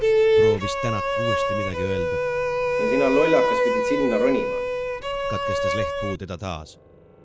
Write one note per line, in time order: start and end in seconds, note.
0.00 0.57 A4
0.60 1.72 C#5
1.72 5.01 B4
5.01 6.16 C#5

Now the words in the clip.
proovis Tänak uuesti midagi öelda. no sina lollakas pidid sinna ronima. katkestas Lehtpuu teda taas.